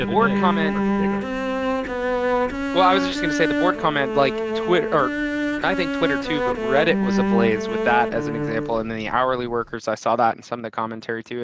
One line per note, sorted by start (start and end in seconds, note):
0.00 1.21 G3
1.21 1.84 C4
1.87 2.49 B3
2.50 3.12 C#4
3.13 3.74 D4
3.74 4.99 A3
4.99 5.61 D4
5.62 6.24 C#4
6.24 6.55 B3
6.55 6.87 A3
6.89 7.50 G3
7.50 8.12 A3
8.12 8.74 D3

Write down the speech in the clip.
the, other board day? comment- Or- yeah, go ahead. Well, I was just going to say the board comment, like Twitter, or I think Twitter too, but Reddit was ablaze with that as an example. And then the hourly workers, I saw that in some of the commentary too.